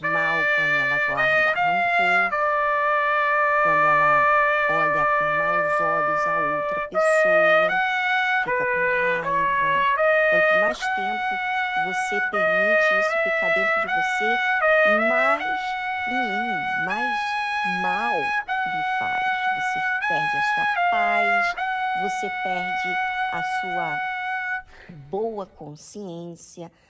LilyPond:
\new Staff \with { instrumentName = "trumpet" } { \time 4/4 \tempo 4 = 78 d''4. dis''8 f''4 d''4~ | d''1~ | d''4 dis''4 fis''4 b'4 | cis''4 dis''4 fis''2 |
dis''4 e''4 fis''4 dis''8 e''8 | fis''2 gis''2 | fis''2 gis''4 f''4 | fis''1 | }